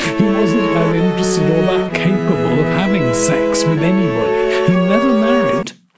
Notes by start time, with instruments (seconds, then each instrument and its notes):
0.00 cello A3, viola E4, violin A4 C#5
0.47 cello G#3
0.94 cello F#3, viola F#4, violin D#5
1.88 cello E3, viola B3, violin G#4 E5
2.82 cello G#3, viola E4, violin B4
3.77 cello A3, violin A4 C#5
4.23 viola F#4
4.71 cello A#3, viola G4, violin C#5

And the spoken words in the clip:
he wasn't that interested or that capable of having sex with anybody. He never married